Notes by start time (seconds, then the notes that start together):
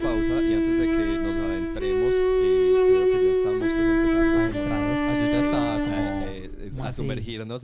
0.00 E4
1.79 F#4
3.60 E4
4.52 D4